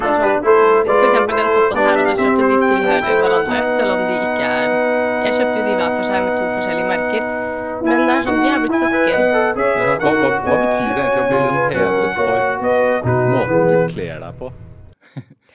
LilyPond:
<<
  \new Staff \with { instrumentName = "trumpet" } { \time 4/4 \tempo 4 = 138 a'8 b'8 c''4 d''4 c''4 | d''8 e''16 f''16 e''8 c''8 g''4. fis''8~ | fis''1~ | fis''1~ |
fis''2 gis''4 fis''4 | gis''4 fis''4 e''4 fis''4 | gis''2. fis''4~ | fis''4 dis''4 b'2 | }
  \new Staff \with { instrumentName = "horn" } { \time 4/4 f'8 g'8 a'4 b'4 a'4 | g'2. c''4 | b'1~ | b'1~ |
b'1~ | b'8 e''8 dis''4 cis''8 b'8 ais'4 | dis''4 cis''4. b'8 ais'4 | cis''4 b'4 fis'4 gis'4 | }
  \new Staff \with { instrumentName = "trombone" } { \time 4/4 d'4 e'4 f'4 e'4 | d'4 c'4. d'8 e'4 | dis'1~ | dis'1~ |
dis'2 e'4 fis'4 | e'8 b'4 a'8 gis'4 fis'4~ | fis'2 f'4 cis'4 | fis'2 dis'4 b4 | }
  \new Staff \with { instrumentName = "tuba" } { \time 4/4 d'4 a4 gis4 a4 | b4 c'4. b8 a4 | b1~ | b1~ |
b2 e'4 dis'4 | e'4 b4 cis'4 dis'8 cis'8 | b4 cis'4 cis4 fis4 | ais4 b4 b,4 e4 | }
>>